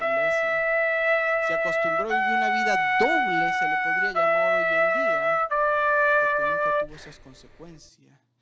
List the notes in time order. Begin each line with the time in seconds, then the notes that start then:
0.00 E5
2.09 F#5
4.14 E5
5.50 D5